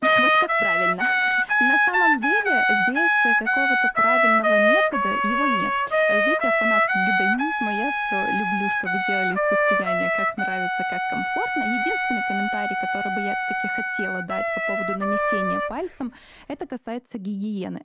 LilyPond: \new Staff \with { instrumentName = "trumpet" } { \time 4/4 \tempo 4 = 122 dis''4 e''4 fis''4 gis''4 | a''8 gis''8 fis''4 gis''4 fis''4 | e''4 dis''4 cis''2 | dis''4 e''4 fis''4 gis''4~ |
gis''2 fis''4 d''4 | e''4 fis''2.~ | fis''1~ | fis''4 e''4. d''4. | }